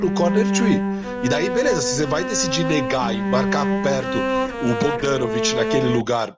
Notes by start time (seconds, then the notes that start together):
0.02 G3
1.03 B3
2.02 C4
3.00 G3
4.02 C4
4.50 A#3
5.00 A3